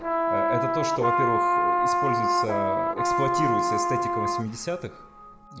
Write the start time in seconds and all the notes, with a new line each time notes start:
0.00 E4
1.02 F4
2.48 E4
2.97 F4